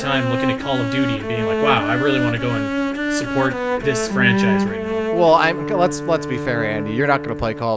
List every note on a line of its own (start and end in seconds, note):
0.00 0.58 C4
0.61 1.19 C#4
1.21 1.77 A3
1.77 2.35 D4
2.37 2.95 C#4
2.95 3.24 D4
3.24 3.51 C#4
3.51 3.80 B3
3.80 4.09 A3
4.09 4.67 G3
4.67 5.25 A3
5.30 7.62 D3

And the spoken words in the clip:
time looking at Call of Duty and being like, wow, I really want to go and support this franchise right now. Well, I'm let's let's be fair, Andy. You're not going to play Call